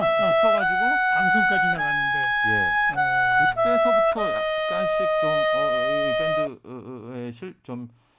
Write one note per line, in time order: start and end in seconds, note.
0.00 0.58 E5
0.58 1.76 F#5
1.76 2.94 G#5
2.95 3.53 F#5
3.55 4.14 E5
4.16 6.47 D#5